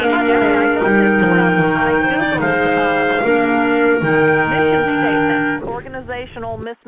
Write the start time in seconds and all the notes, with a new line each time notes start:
0.00 A#3 D4 A#4 F5
0.40 G#3
0.82 G3 D#4 G5
1.20 F3
1.59 D#3
2.01 C5
2.19 D5
2.40 G#3 C5 F5
3.23 A#3 D4 A#4
4.00 D#3 D#4 G5
4.82 D4